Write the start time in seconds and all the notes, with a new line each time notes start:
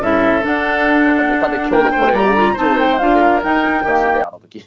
0.00 C#4 E4 A4 E5
0.41 D4 F#5
1.69 A#3 A#4 G5
1.90 C5
1.97 A3
2.12 G3 G4 D5 A#5
2.36 F4
2.53 C4 D#4 C5 A5
2.79 G5
2.98 D4 F4 F5
3.20 A#4
3.42 D#4 G5
3.82 D#3 A#3 G4